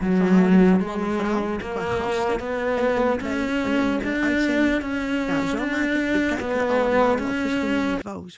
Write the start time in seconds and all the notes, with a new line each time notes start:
0.00 F#3
0.80 G#3
1.61 A#3
2.39 B3
3.20 C#4
4.03 D4
4.81 C#4
5.57 D4
6.40 B3
7.18 C#4